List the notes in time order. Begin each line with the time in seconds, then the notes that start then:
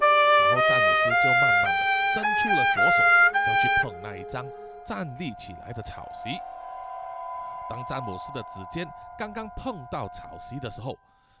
0.00 D5
0.56 D#5
1.10 F5
1.65 G5
2.22 G#5
2.48 G5
2.76 F5
3.33 G5
3.86 F5